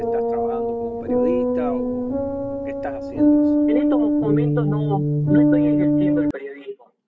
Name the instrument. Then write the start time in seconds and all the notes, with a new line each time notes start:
tuba
0.00 A#3
1.08 B3
2.10 C#4
3.16 D4
4.21 D3
5.26 D4